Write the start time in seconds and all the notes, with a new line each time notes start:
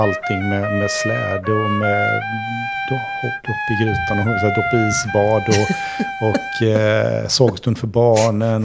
0.00 D#5
0.22 F5
0.40 F#5
0.62 D#5
1.43 C#5
1.82 F5
2.20 G5
3.45 G#5
3.85 G5
4.26 F5
5.06 G5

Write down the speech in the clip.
allting. Med, med släde och med då, hopp, dopp i grytan och så här, dopp i isbad. Och, och eh, sågstund för barnen.